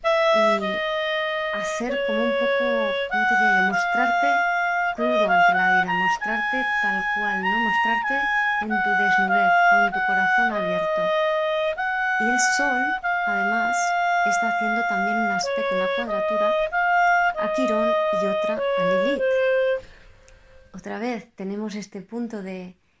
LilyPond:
\new Staff \with { instrumentName = "clarinet" } { \time 4/4 \tempo 4 = 97 e''4 dis''2 cis''4~ | cis''4 fis''4 f''2 | dis''8 f''8 fis''8 ais''8 gis''2 | ais''4 gis''4 fis''4 f''4 |
fis''4 dis''2 fis''4~ | fis''4 f''2.~ | f''4 cis''4 dis''4 f''4 | dis''2 cis''4 c''4 | }